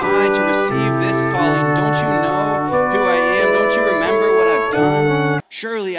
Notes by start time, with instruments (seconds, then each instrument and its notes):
0.00 tuba G3, horn D4, trombone G4, trumpet B4
0.69 tuba C3, horn E4, trumpet A4
1.34 tuba D3, horn D4, trombone F#4
2.03 tuba D4
2.67 tuba B3, horn B4, trumpet D5
3.36 tuba G#3, trombone E4
4.04 tuba A3, horn A4, trumpet C#5
4.71 tuba D3, trombone D4, trumpet F#5
5.07 trombone C#4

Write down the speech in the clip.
I to receive this calling? Don't you know who I am? Don't you remember what I've done? Surely